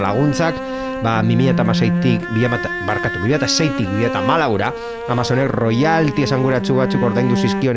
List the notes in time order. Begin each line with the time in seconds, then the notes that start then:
0.00 C4
1.13 F3
2.21 F4
3.29 C#4
3.83 C4
4.40 A#3
5.46 G#3
6.57 G3